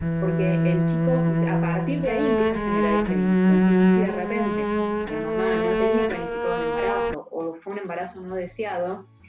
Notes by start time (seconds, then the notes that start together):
0.00 E3
2.05 A3
2.54 G#3
3.07 F#3
4.05 G#3
5.08 A3
6.12 A#3